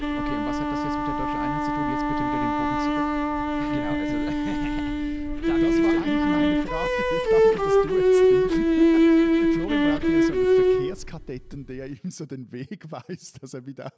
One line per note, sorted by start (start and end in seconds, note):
0.00 5.42 D4
5.42 6.03 E4
6.04 6.64 D4
6.67 7.25 B4
7.25 7.55 A4
7.57 7.88 G4
7.88 8.49 F#4
8.49 9.68 E4
9.68 9.98 D4
10.02 10.32 E4
10.32 10.93 F#4